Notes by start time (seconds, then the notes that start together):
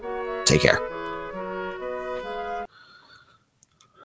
0.00 A#3 F#4 C#5 F#5
0.25 E5
0.43 B3 D#5
0.67 G#4 B4
0.78 A4
0.88 E3 G#4 C#5
1.31 F#3 F#4 A#4
1.77 B3 B4 D#5
2.21 G#3 G#4 F5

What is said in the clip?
Take care.